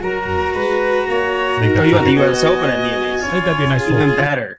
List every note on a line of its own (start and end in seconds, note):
0.00 0.54 F#3
0.00 3.20 F#4
0.00 0.53 A#4
0.00 2.15 A#5
0.53 1.07 G#3
0.53 1.06 B4
1.08 1.60 A#3
1.08 1.62 C#5
1.60 2.13 D#4
1.60 2.15 A#4
2.15 3.22 B3
2.15 3.21 D#5
2.15 4.26 G#5
3.20 4.26 C#4
3.20 4.26 F4
3.20 3.75 C#5
3.77 4.26 G#4